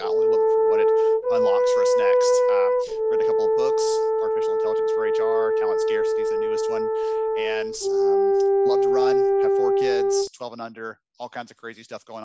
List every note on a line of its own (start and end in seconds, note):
0.00 1.23 A4
1.23 2.87 B4
2.87 7.80 A4
7.80 10.27 G4